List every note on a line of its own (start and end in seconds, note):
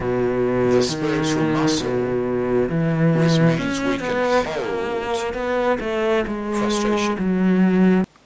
0.00 0.87 B2
0.88 1.78 D#3
1.79 2.69 B2
2.69 3.57 E3
3.57 4.00 C#4
4.00 4.45 B3
4.45 5.33 A#3
5.33 5.78 B3
5.80 6.24 A3
6.27 7.16 G#3
7.18 8.04 F#3